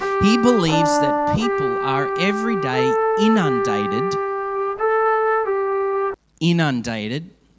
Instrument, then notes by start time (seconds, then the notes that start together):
trombone
0.00 G4
0.70 D4
1.41 G4
2.72 A4
3.41 G4
4.79 A4
5.45 G4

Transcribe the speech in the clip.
He believes that people are every day inundated, inundated,